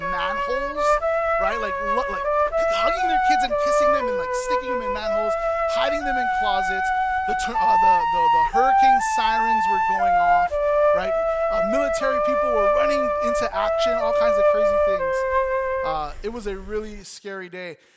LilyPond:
\new Staff \with { instrumentName = "flute" } { \time 4/4 \tempo 4 = 120 cis''4. d''8 e''4 cis''4~ | cis''8 d''8 e''4 fis''4 d''4 | b'2 e''2 | fis''2. a''4 |
ais''4 g''4 a''2 | f''4 d''4 e''2 | d''2. e''4 | d''2 c''2 | }